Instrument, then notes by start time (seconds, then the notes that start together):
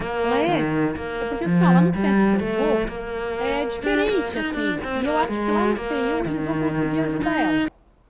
cello
0.00 A#3
0.47 D#3
0.96 A#3
1.45 F3
1.94 G3
2.39 A3
2.88 A#3
3.82 D4
4.09 A#3
4.34 D#4
4.54 D4
4.83 C4
5.04 A#3
5.28 G#3
5.76 A#3
6.25 D#3
7.22 D#4